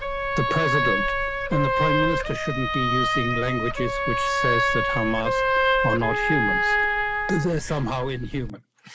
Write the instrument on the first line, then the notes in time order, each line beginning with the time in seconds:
oboe
0.00 C#5
1.50 C5
2.24 D#5
3.75 C#5
5.24 C5
6.00 G#4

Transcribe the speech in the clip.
the president, And the prime minister shouldn't be using languages which says that Hamas are not humans. They're somehow inhuman.